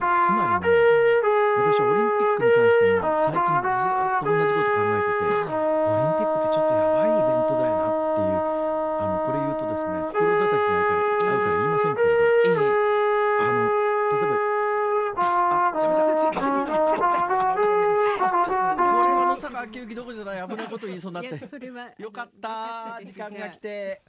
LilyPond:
\new Staff \with { instrumentName = "trombone" } { \time 4/4 \tempo 4 = 99 f'4 ais'4 gis'2 | ais'4 dis'8 f'8 fis'4 gis'4~ | gis'4 dis'2.~ | dis'1~ |
dis'8. gis'2. ais'16~ | ais'8. gis'2.~ gis'16~ | gis'4 f'4 dis'4 cis'8 dis'8 | f'8 fis'8 gis'4 fis'16 f'16 fis'8 f'4 | }